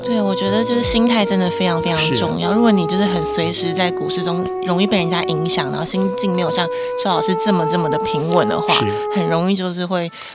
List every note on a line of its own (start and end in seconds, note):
0.00 1.18 B4
1.18 2.35 A#4
2.35 3.52 G#4
3.52 5.88 F#4
5.91 7.07 B4
7.07 8.22 A4
8.22 9.40 G#4